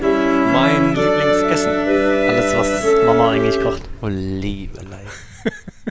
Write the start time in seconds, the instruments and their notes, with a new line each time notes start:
0.00 tuba G3, cello C#4, clarinet E4, violin E5
0.47 tuba E3
0.93 tuba F#3, cello D4, clarinet A4, violin D5
1.42 violin E5
1.85 tuba G3, clarinet B4
2.81 tuba A3, cello C#4, clarinet A4
3.30 clarinet G4